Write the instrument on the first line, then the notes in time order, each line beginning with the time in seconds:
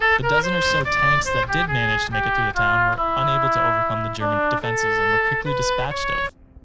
oboe
0.00 A4
0.22 A#4
0.42 C5
0.84 D5
1.25 C5
1.48 G4
1.67 G#4
2.11 G4
2.54 F4
2.96 E4
4.19 D4
4.62 A4
5.44 B4
5.90 C#5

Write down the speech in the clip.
The dozen or so tanks that did manage to make it through the town were unable to overcome the German defenses and were quickly dispatched of.